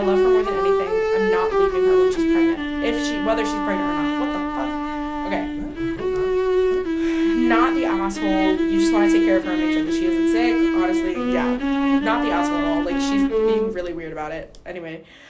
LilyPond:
\new Staff \with { instrumentName = "viola" } { \time 4/4 \tempo 4 = 140 fis'4 g'4 a'4. g'8 | fis'4 e'4 d'2~ | d'1~ | d'4. e'8 fis'2 |
e'2. dis'4 | e'2 dis'4 e'4~ | e'2 b4 cis'4 | d'2 cis'4 a4 | }